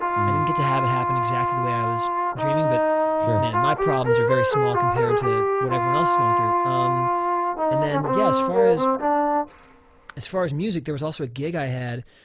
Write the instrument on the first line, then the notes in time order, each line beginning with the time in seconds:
trombone
0.00 F4
2.36 D#4
3.52 F4
3.77 G4
4.05 A#4
4.28 C5
4.51 G#4
4.74 F4
4.96 A#4
5.08 G#4
5.22 G4
5.69 F4
7.57 D#4
7.90 C#4
8.06 C4
8.53 A#3
8.75 C4
8.99 D4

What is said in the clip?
Mhm. I didn't get to have it happen exactly the way I was dreaming. But Sure. man, my problems are very small compared to what everyone else is going through. Um, and then yeah, as far as as far as music, there was also a gig I had,